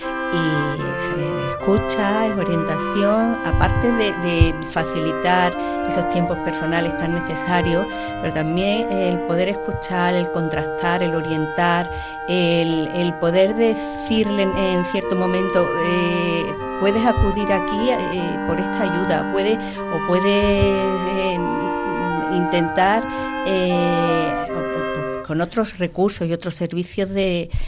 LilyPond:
<<
  \new Staff \with { instrumentName = "flute" } { \time 4/4 \tempo 4 = 76 c''4. d''8 e''4 d''4 | c''2 dis''4 f''4 | g''2 f''2 | g''1~ |
g''2 a''4 ais''4~ | ais''4 a''2 g''4~ | g''4 ais''4 a''2 | g''4 gis''4 g''8 f''8 dis''4 | }
  \new Staff \with { instrumentName = "oboe" } { \time 4/4 g'4 a'8 b'8 c''4 b'4 | g'2 c''4. ais'8~ | ais'4 c''2 ais'4~ | ais'1~ |
ais'2 c''4 d''4~ | d''4 dis''4 d''8 c''8 ais'4~ | ais'4 d''4 dis''4 ais'4~ | ais'4 c''4 d''4 c''4 | }
  \new Staff \with { instrumentName = "clarinet" } { \time 4/4 e'4 f'4 g'4. f'8 | e'2 g'4 f'4 | dis'2. d'4 | dis'1~ |
dis'2. f'4 | g'2 fis'4 d'4~ | d'4 g'2 f'4 | dis'2 d'4 g'4 | }
  \new Staff \with { instrumentName = "bassoon" } { \time 4/4 c'4 f4 c4 g4 | c2 c'4 d'4 | dis'8 d'8 c'8 ais8 gis4 ais4 | dis1 |
dis'4 d'4 c'4 ais4 | g4 c'4 d'4 g4~ | g2 c'4 d'4 | dis'4 c'4 b4 c'4 | }
>>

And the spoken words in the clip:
y es, escucha, es orientación, aparte de, facilitar esos tiempos personales tan necesarios, pero también el poder escuchar, el contrastar, el orientar, el, poder decirle en, cierto momento, eh, puedes acudir aquí eh, por esta ayuda, puedes o puedes eh, intentar con otros recursos y otros servicios de,